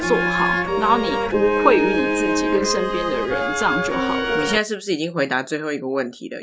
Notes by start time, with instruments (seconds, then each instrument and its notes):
0.00 tuba F3, cello F4, flute C#5, oboe G#5
0.65 tuba G3, cello A#3, oboe A#5
1.31 tuba G#3, cello D#4, flute C5, oboe G#5
1.62 flute A#4
1.97 flute C5
2.62 cello G#4, oboe D#5
3.28 tuba C#4, flute C#5, oboe F5
3.90 tuba C4, cello A#4, oboe F#5
4.27 tuba A#3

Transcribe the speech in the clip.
做好，然后你无愧于你自己跟身边的人，这样就好了。你现在是不是已经回答最后一个问题了？